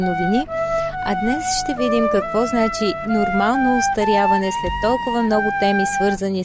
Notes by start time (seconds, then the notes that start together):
0.00 F#5
0.47 E5
0.90 F#5
1.76 D5
2.21 E5
3.07 F5
3.52 G5
3.99 A5
4.40 A#5
5.29 G5